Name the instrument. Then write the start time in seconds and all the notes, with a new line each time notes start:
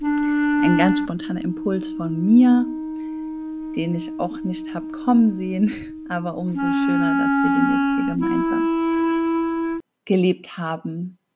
clarinet
0.00 D4
1.07 D#4
6.54 C#4
8.18 E4